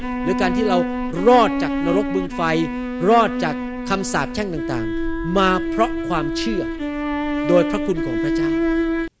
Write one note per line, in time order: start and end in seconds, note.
0.00 1.13 B3
1.15 2.28 C#4
2.29 4.55 B3
4.55 6.78 E4
6.78 7.91 D4
7.96 9.08 E4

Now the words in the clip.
หรือการที่เรารอดจากนรกบึงไฟรอดจากคำสาปแช่งต่างๆ มาเพราะความเชื่อโดยพระคุณของพระเจ้า